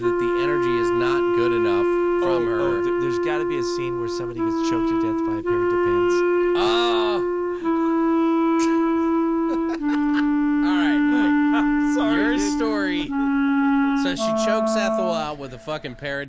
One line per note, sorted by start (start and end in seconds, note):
0.00 4.35 F4
4.35 5.42 E4
5.42 7.61 F4
7.61 9.78 E4
9.78 13.06 D4
13.07 14.15 C#4
14.15 15.24 A3